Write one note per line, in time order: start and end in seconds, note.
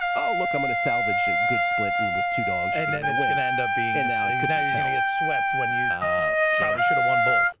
0.00 3.00 F5
3.01 6.00 G5
6.00 6.75 D#5
6.77 7.52 F5